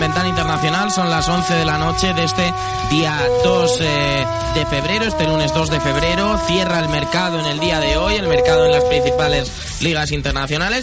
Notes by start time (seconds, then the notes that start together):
0.00 F#4
3.16 B3
3.79 E4
5.06 D#4
5.67 E4
7.57 D#4
8.20 B3